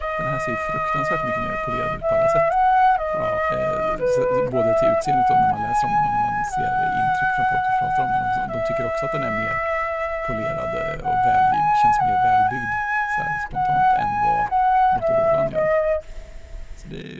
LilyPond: \new Staff \with { instrumentName = "flute" } { \time 4/4 \tempo 4 = 120 dis''1 | e''4 fis''4 dis''2 | b'4 e''4 fis''4 gis''4~ | gis''4 fis''2.~ |
fis''4 e''2.~ | e''2 fis''4 gis''4 | fis''4 gis''2 fis''4 | gis''4 fis''4 e''4 dis''4 | }